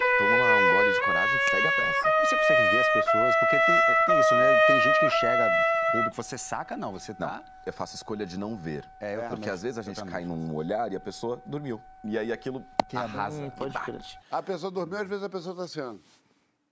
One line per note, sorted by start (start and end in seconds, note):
0.00 1.00 B4
1.00 2.02 C#5
2.03 3.05 D#5
3.06 4.07 E5
4.07 5.09 D#5
5.10 6.12 E5
6.12 14.22 F#5